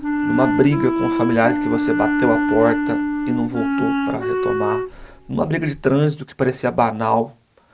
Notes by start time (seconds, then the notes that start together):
0.00 D4
0.68 E4
1.42 D4
3.50 C#4
4.18 F#4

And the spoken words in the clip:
numa briga com os familiares que você bateu a porta e não voltou para retomar, numa briga de trânsito que parecia banal.